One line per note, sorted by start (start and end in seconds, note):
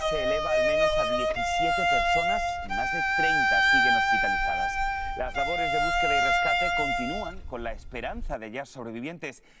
0.00 1.33 D#5
1.35 2.68 F5
2.68 5.34 G5
5.34 7.34 F5